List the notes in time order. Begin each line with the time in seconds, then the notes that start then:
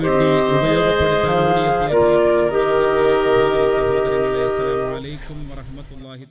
0.00 C4 G4 C5 D#5
0.62 G#3 G#4
1.25 F3 F5
1.88 A#3 F4 A#4 D5
2.50 D#3 G4 D#5